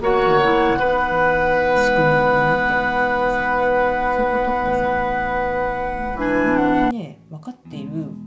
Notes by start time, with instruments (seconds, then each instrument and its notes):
0.00 bassoon A#3, clarinet F#4, oboe C#5, flute F#5
0.42 clarinet E4
0.79 bassoon B3, clarinet D#4, oboe B4
6.13 bassoon E3, clarinet D4, flute G#5
6.56 flute F#5